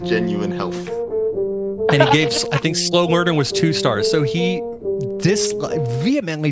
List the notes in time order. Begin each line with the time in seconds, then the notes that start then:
0.00 F3
0.86 A#3
1.09 A3
1.34 G3
1.77 A3
2.19 A#3
2.62 F3
3.05 A#3
3.50 G3
3.95 A3
4.36 A#3
4.83 G3
5.24 G#3
5.69 A#3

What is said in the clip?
genuine health. and he gave I think Slow Learner was two stars. So he disli- vehemently